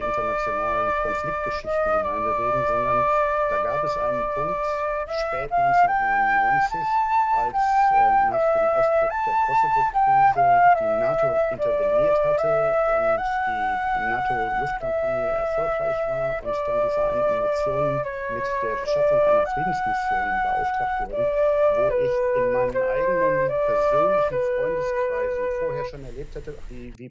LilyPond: \new Staff \with { instrumentName = "flute" } { \time 4/4 \tempo 4 = 74 d''2 dis''8 d''4.~ | d''2~ d''16 e''8 f''8 g''8.~ | g''16 a''4 g''4 e''4 a''8.~ | a''16 g''8 f''8 e''4 d''4 e''8.~ |
e''16 fis''2 e''4.~ e''16~ | e''16 d''2 cis''4 d''8. | fis''2 d''4 b'4 | c''4 d''4 b'2 | }